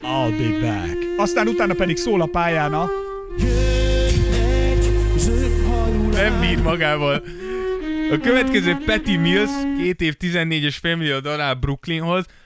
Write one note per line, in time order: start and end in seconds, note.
0.02 0.81 D#4
0.81 2.45 F4
2.47 3.28 G4
3.28 7.39 F4
7.39 7.80 F#4
7.80 8.20 D#4
8.20 8.61 C4
8.62 8.81 C#4
8.81 9.01 D#4
9.04 9.86 C#4